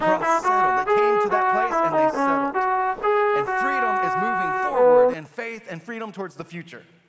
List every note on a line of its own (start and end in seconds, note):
0.00 0.20 D#4
0.21 0.43 E4
0.44 0.86 F#4
0.86 1.29 G#4
1.30 1.70 F#4
1.70 1.92 E4
1.92 2.13 D#4
2.14 2.54 C#4
2.54 2.97 F#4
3.02 3.45 G#4
3.46 4.73 F#4
4.73 5.14 B3